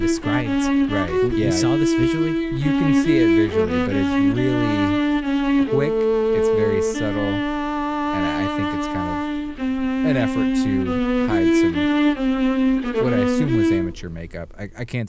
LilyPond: \new Staff \with { instrumentName = "viola" } { \time 4/4 \tempo 4 = 138 e'8 d'8 cis'4 d'8 fis'8 e'4~ | e'2 cis'4 e'4 | a8 b8 cis'4 d'2 | cis'4 a2. |
d'1~ | d'2 c'2~ | c'4 b4 e'4 d'4 | c'4. b16 a16 b4 e'4 | }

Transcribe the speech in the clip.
described. Right. W- yeah. You saw this visually? you can see it visually, but it's really quick. It's very subtle, and I I think it's kind of an effort to hide some what I assume was amateur makeup. I, I can't